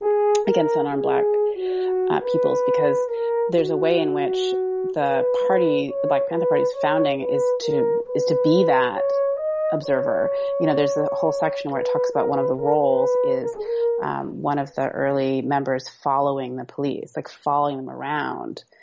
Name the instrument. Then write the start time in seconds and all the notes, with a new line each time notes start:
horn
0.01 G#4
0.44 A#4
0.90 G#4
1.55 F#4
2.21 B4
3.08 A#4
3.54 F#4
4.98 B4
5.87 C#5
6.28 B4
6.72 C#5
7.19 B4
7.61 A#4
8.05 B4
8.92 C#5
9.36 D#5
9.82 C#5
11.71 B4
12.13 A#4
12.31 B4
12.57 A#4
12.79 B4
13.42 A#4
13.55 G#4
13.65 A#4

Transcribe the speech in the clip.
against unarmed black peoples because there's a way in which the party, the Black Panther Party's founding is to is to be that observer. You know, there's a whole section where it talks about one of the roles is um, one of the early members following the police, like following them around